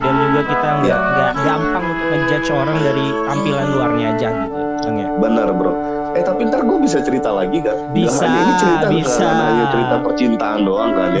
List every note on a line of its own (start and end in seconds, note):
0.00 0.43 A3
0.00 0.44 C#4
0.00 0.89 E4
0.00 0.43 A4
0.43 0.86 G#3
0.43 0.89 B3
0.43 0.68 B4
0.68 0.89 C#5
0.86 1.31 F#3
0.86 1.11 A3
0.86 1.34 F#4
0.86 1.34 D5
1.11 1.33 B3
1.33 1.80 A3
1.33 1.56 C#4
1.33 1.56 E4
1.33 1.80 C#5
1.57 1.77 D4
1.57 1.80 F#4
1.77 2.69 E3
1.77 3.56 E4
1.77 2.68 G#4
1.77 2.70 B4
2.68 3.33 A3
2.68 11.18 A4
2.68 3.60 C#5
3.33 3.56 G3
3.57 3.79 F#3
3.57 4.24 D4
3.57 4.01 D5
3.79 4.02 D3
4.01 4.47 A3
4.01 4.46 E5
4.29 4.48 C#4
4.46 9.84 D3
4.46 10.75 D4
4.46 10.72 F#5
9.85 10.73 D4
10.73 11.18 C#4
10.73 11.18 E4
10.73 11.18 E5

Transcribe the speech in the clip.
Biar juga kita nggak yeah. nggak gampang untuk ngejudge orang dari tampilan luarnya aja gitu, Bang ya. Benar, Bro. Eh tapi ntar gue bisa cerita lagi kan? Bisa. Nah, ini cerita bisa. hanya cerita percintaan doang kan ya.